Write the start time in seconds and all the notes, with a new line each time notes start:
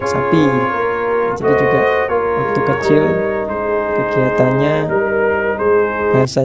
0.00 C#4 F4 G#4 C#5
0.38 C4
0.70 A#3 A#4
1.40 A3 F#4 C5 D#5
2.08 A#3 F4 A#4 C#5
2.43 G#3
2.80 G3 D#4
3.48 G#3 G#4 C5
4.88 G3 A#4
5.56 G#3 G#4 C5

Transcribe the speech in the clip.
sapi. Nah, jadi juga waktu kecil kegiatannya bahasa